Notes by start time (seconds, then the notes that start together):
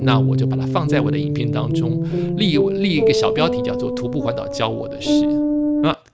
0.00 C3
0.84 D3
1.68 E3
2.11 F3
2.53 G3
2.97 A3
3.37 B3
4.19 C#4
5.06 D4